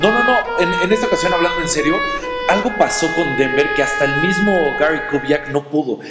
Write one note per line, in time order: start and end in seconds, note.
0.00 0.44 G#4
0.45 0.88 A#4
0.88 1.76 B4
1.76 2.21 C#5
2.21 2.66 B4
2.66 5.55 G#4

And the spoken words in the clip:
No, no, no. En, en, esta ocasión, hablando en serio, algo pasó con Denver que hasta el mismo Gary Kubiak no pudo.